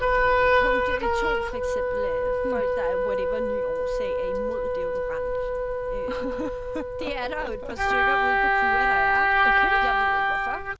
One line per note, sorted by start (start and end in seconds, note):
0.00 1.00 B4
1.01 1.51 A#4
1.51 7.76 B4
7.76 10.76 G4